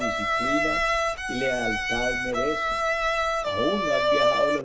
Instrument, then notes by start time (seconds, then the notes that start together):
violin
0.00 E5
1.17 F#5
2.34 E5
3.44 D5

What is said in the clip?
disciplina y lealtad merecen. Aún no has viajado a los